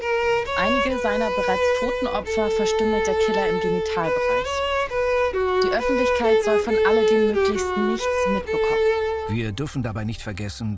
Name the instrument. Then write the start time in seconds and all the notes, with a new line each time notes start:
violin
0.00 A#4
0.45 C#5
0.89 B4
2.25 A4
4.03 B4
4.44 C#5
4.89 B4
5.33 F#4
5.78 B4
6.22 A4
6.43 G#4
6.68 A4
7.33 G4
7.54 F#4
7.99 B4
8.46 A4